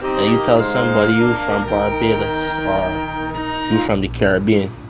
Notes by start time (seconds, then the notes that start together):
0.00 C4 D#4 G4 D#5
0.29 A#3
0.57 G#3 C5 F5
1.11 A#3 D4 A#4
1.67 D#3 D#4 G5
3.34 D#4 A#5
3.66 F4